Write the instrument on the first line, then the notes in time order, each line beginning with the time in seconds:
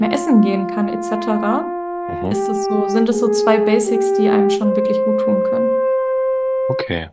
horn
0.00 F4
2.30 G4
3.10 G#4
3.84 G4
4.61 C5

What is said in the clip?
mehr essen gehen kann, etc. Mhm. Ist es so, sind es so zwei Basics, die einem schon wirklich gut tun können? Okay.